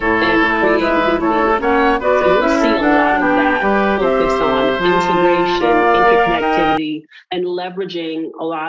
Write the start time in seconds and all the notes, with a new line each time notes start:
0.00 A2 E4 A4 C#5
0.41 A3
0.60 D5
0.79 G#3 B4 E5
1.19 A3 A4 C#5
1.58 A#3 C#4 C#5 F#5
2.00 B3 F#4 B4 D5
2.37 C#4 E4 E5
2.59 A4
2.79 D4 F#5
3.19 B3 G4 G5
3.59 G3 G4 B4
4.00 C4 C5 E5
4.41 C3
4.78 F3 F4 A5
5.60 A#3 D5 F5
6.02 A#4
6.39 D#4 D#5 G5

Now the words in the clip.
and create new meaning? So you'll see a lot of that focus on integration, interconnectivity, and leveraging a lot